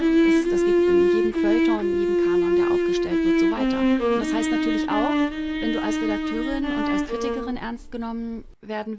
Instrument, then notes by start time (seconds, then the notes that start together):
viola
0.00 E4
0.43 F4
1.34 E4
1.80 F4
3.10 E4
3.56 C4
3.99 A#3
4.21 D#4
4.88 D4
5.30 D#4
6.62 D4
7.09 A#3